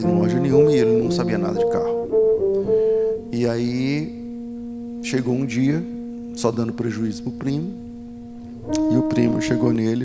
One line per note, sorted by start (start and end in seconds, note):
0.01 0.50 F3
0.50 1.03 A3
1.03 1.55 F3
1.55 2.07 A#3
2.11 2.37 A3
2.39 2.65 G3
2.65 3.16 A3
3.16 8.68 A#3
8.68 9.74 D#4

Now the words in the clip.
em loja nenhuma e ele não sabia nada de carro. E aí chegou um dia só dando prejuízo para o primo. E o primo chegou nele